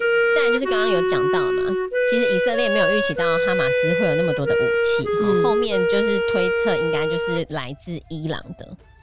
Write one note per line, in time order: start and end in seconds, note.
0.00 0.61 A#4
0.63 1.89 F#4
1.91 2.52 B4
2.52 3.15 C#5
3.15 4.42 B4
4.43 5.03 A#4
5.03 5.66 G#4
5.69 7.41 A#4